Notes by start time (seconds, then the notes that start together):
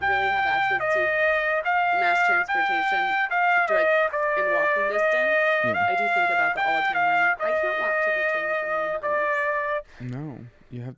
0.00 G5
0.80 D#5
1.64 F5
2.47 G5
3.30 F5
3.67 D#5
4.12 D5
4.92 D#5
5.73 F5
6.56 G5
6.94 F5
7.39 D#5
9.02 D5